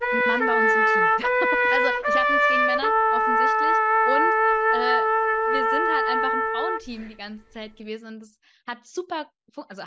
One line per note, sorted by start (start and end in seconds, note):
0.00 0.40 B4
0.40 1.20 A4
1.22 2.03 B4
2.03 2.82 D5
2.82 6.85 A4